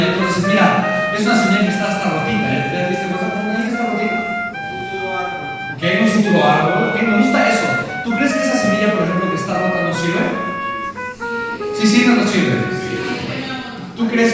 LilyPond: \new Staff \with { instrumentName = "trumpet" } { \time 4/4 \tempo 4 = 145 ais'8 c''8 d''4 dis''4 f''4 | g''1~ | g''4 f''2 g''4~ | g''2 dis''4 gis''4 |
fis''4 f''2 fis''8 f''8 | dis''2 cis''4 dis''4 | b'4 cis''4. b'8 ais'4 | gis'2 fis'2 | }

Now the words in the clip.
y otros dicen, mira, es una semilla que está hasta rotita. ¿Ya te diste cuenta cómo una está rotita? Ok, un futuro árbol. Ok, me gusta eso. ¿Tú crees que esa semilla, por ejemplo, que está rota no sirve? Sí sirve o no sirve? ¿Tú crees